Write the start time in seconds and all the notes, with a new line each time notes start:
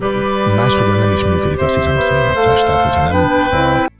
0.00 G3 G4 B4 D5
1.57 C4 C5 E5
1.95 B3
2.33 A3 A4 F5
3.10 B3 D4 B4 G5
3.50 C4 E4